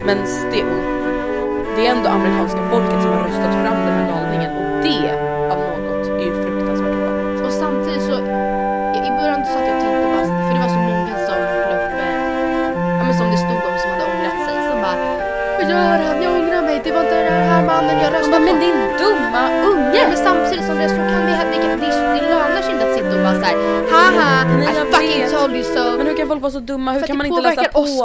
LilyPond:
<<
  \new Staff \with { instrumentName = "flute" } { \time 4/4 \tempo 4 = 73 b'2 cis''4 d''4 | e''4 fis''2 d''4~ | d''2 g''2~ | g''8 a''4 g''2 a''8~ |
a''2~ a''8 g''4 e''8~ | e''8 f''4 g''8 a''2 | g''8 f''8 g''4. f''8 e''4 | d''4 c''2 b'4 | }
  \new Staff \with { instrumentName = "horn" } { \time 4/4 fis'4. gis'8 a'2~ | a'4. g'8 a'4 b'4~ | b'2.~ b'8 c''8~ | c''4. d''4 c''4.~ |
c''4. d''2~ d''8 | e''8 c''2. e''8 | d''8 c''8 b'4 c''8 d''4 c''8~ | c''8 b'4 a'16 gis'16 a'4 gis'4 | }
  \new Staff \with { instrumentName = "cello" } { \time 4/4 d'2 e'4 a4 | cis'4 d'2.~ | d'2.~ d'8 e'8~ | e'8 f'2 e'4 f'8~ |
f'2~ f'8 g'4.~ | g'8 a'4 ais'8 a'8 g'8 f'8 e'8 | d'4 g'8 f'8 e'8 d'8 e'16 f'16 g'8 | d'8 e'8 a8 e8 e'2 | }
  \new Staff \with { instrumentName = "cello" } { \time 4/4 b,4 b4 a8 g8 fis4 | g8 fis8 e8 d4. g4~ | g2.~ g8 c'8~ | c'8 f4 ais4 c'4 f8~ |
f8 f'8 e'8 d'8 c'8 ais8 g8 c'8 | ais8 a8 f8 d8 f'8 e'8 d'8 c'8 | b8 a8 g4 a8 b8 c'4 | fis8 gis8 a8 b8 c'8 d'8 e'4 | }
>>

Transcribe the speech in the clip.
Men still. Mm. Det är ändå amerikanska folket som har röstat fram den här galningen. Och det av något är ju fruktansvärt obehagligt. Och samtidigt så, i början så att jag tänkte bara, för det var så många som la upp, ehm, ja men som det stod om som hade ångrat sig. Som bara, vad gör han? Jag ångrar mig, det var inte den här mannen jag röstade Man bara, på. men din dumma unge! Ja, men samtidigt som det är så kan vi, vi kan, det, det lönar sig inte att sitta och bara så här, haha, Nej, nej, I jag fucking vet. told you so. Men hur kan folk vara så dumma? Hur för kan man det inte läsa påverkar på?